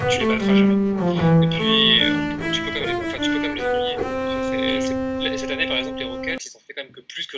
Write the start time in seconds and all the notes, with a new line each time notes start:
0.00 B3
0.20 A3
0.39 G3
0.99 F3
1.20 E3
1.58 A3
1.98 D4
2.41 E4
2.83 F4
3.00 E4
3.18 D4
3.58 B3
4.01 C4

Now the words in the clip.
Tu les battras jamais. Et puis, on tu, peux quand même les, enfin, tu peux quand même les ennuyer. Tu vois, c'est- Mm. c'est- Cette année, par exemple, les Rockets, ils ont fait quand même que plus que